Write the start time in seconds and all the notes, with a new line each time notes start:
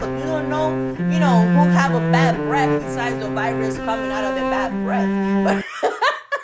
0.00 C3
0.98 F3
1.86 E3
2.36 D3
2.81 C3
3.77 C4
4.69 G3